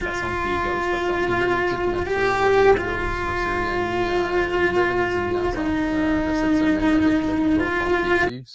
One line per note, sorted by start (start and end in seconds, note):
0.01 2.06 F4
2.06 2.75 G4
2.77 5.53 F4
5.55 7.59 D#4
7.59 8.28 F4